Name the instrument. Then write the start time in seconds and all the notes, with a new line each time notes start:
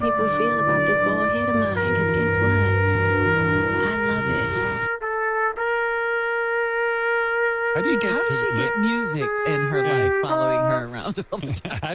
trumpet
0.00 D5
1.75 A#4
5.01 A4
5.57 A#4
9.20 G#4
9.73 G4
10.29 D#4